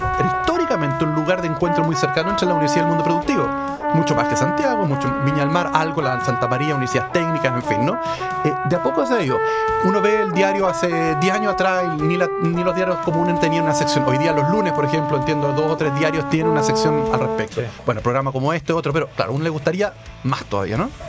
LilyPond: \new Staff \with { instrumentName = "trombone" } { \time 4/4 \tempo 4 = 110 fis'4 e'2 d'8 fis'8 | e'8 d'4. cis'4 d'4~ | d'4 cis'2 fis'4~ | fis'4 e'4 d'8 e'8 fis'4 |
e'4 a'2 d'8 e'8 | fis'2 g'4 e'4 | d'1~ | d'4 cis'4 a2 | }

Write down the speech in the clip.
históricamente un lugar de encuentro muy cercano entre la universidad y el mundo productivo. Mucho más que Santiago, mucho Viña del Mar, algo, la Santa María, universidades técnicas, en fin, ¿no? Eh, de a poco se ha ido. Uno ve el diario hace 10 años atrás y ni, la- ni los diarios comunes tenían una sección. Hoy día los lunes, por ejemplo, entiendo, dos o tres diarios tienen una sección al respecto. Sí. Bueno, programa como este, otro, pero claro, a uno le gustaría más todavía, ¿no?